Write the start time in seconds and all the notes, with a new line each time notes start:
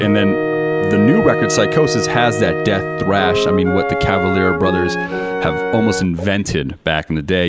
0.00 D#3 A#3 F#4 D#5
3.16 G#3 C4 G#4
3.63 C#4 F5
4.60 F3 G#5
5.08 F#3 A#4 F#5